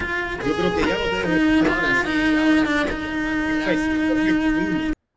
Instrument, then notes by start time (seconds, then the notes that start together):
cello
0.00 F4
0.41 G#4
0.84 A#4
1.23 D#4
1.68 F4
2.04 D#4
2.65 D4
2.90 D#4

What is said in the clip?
Yo creo que ya no te debes escuchar. Ahora sí, ahora sí, hermano, gracias. Perfecto, seguimos.